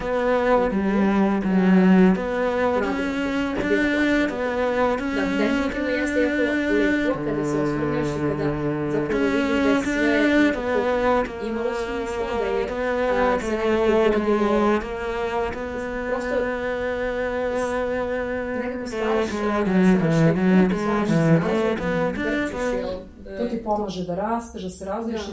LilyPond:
\new Staff \with { instrumentName = "cello" } { \time 4/4 \tempo 4 = 84 b4 g4 fis4 b4 | cis'4 d'4 b4 cis'4 | d'2 d2~ | d8. cis'4 d'4 b4 ais16~ |
ais4.~ ais16 b4 a4 gis16~ | gis8. ais4 b2~ b16~ | b2~ b8 a8 gis8 fis8 | e8 fis8 gis8 e8 a8 b8 d'8 b8 | }